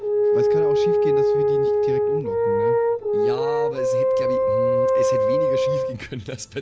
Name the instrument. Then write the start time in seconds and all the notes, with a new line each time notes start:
horn
0.00 G#4
2.23 A#4
3.01 G#4
3.36 A#4
3.73 C5